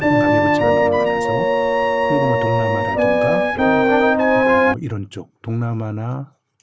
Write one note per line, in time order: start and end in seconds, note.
0.00 0.60 D4
0.00 3.57 F4
0.00 1.19 D5
0.00 0.59 A5
0.59 2.95 A#3
0.59 0.89 A#5
0.91 1.05 B5
1.05 2.98 A#5
1.21 2.93 C#5
2.93 3.55 B3
2.93 3.52 D5
2.93 3.57 G#5
3.57 4.74 C4
3.57 3.87 D#4
3.57 4.15 A#4
3.57 4.17 G5
3.87 4.00 D4
4.00 4.45 D#4
4.15 4.74 C5
4.15 4.74 G#5
4.46 4.74 F4